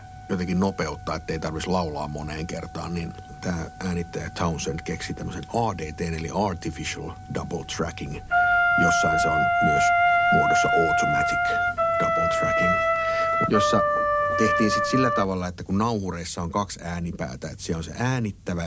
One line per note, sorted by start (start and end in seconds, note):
0.00 8.26 F#5
8.30 11.77 F5
11.77 13.51 E5
13.52 15.25 D5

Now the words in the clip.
jotenkin nopeuttaa, ettei tarvitsisi laulaa moneen kertaan, niin tämä äänittäjä Townsend keksi tämmöisen ADT, eli Artificial Double Tracking. Jossain se on myös muodossa Automatic Double Tracking, jossa tehtiin sitten sillä tavalla, että kun nauhureissa on kaksi äänipäätä, että siellä on se äänittävä